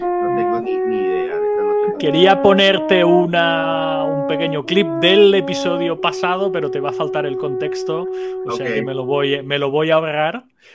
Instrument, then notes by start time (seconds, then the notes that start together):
horn
0.00 F4
0.63 F#4
1.29 G#4
1.97 C#4
2.63 D#4
3.30 C#4
4.64 E4
5.27 C#4
5.94 F#4